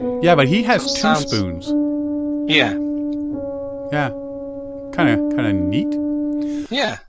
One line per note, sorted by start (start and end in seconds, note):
0.00 0.81 B3
0.81 1.65 C#4
1.65 3.31 D4
3.33 4.96 C#4
4.96 6.63 D4